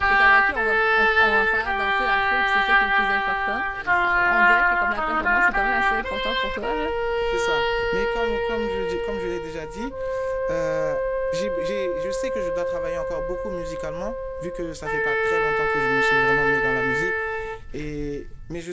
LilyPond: \new Staff \with { instrumentName = "oboe" } { \time 4/4 \tempo 4 = 109 g'4 a'2 g'4~ | g'2. f'4~ | f'4 dis'8 f'8 g'4 c''4 | ais'1~ |
ais'2 c''2~ | c''1~ | c''2. a'4~ | a'1 | }